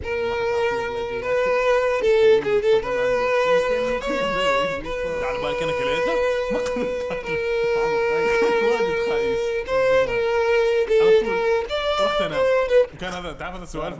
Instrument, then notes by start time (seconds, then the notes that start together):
violin
0.03 A#4
1.22 B4
2.01 A4
2.43 G#4
2.62 A4
2.82 B4
4.00 C#5
4.84 B4
7.23 A#4
9.66 C5
10.06 A#4
10.88 A4
11.24 A#4
11.69 D5
12.32 C5
12.68 B4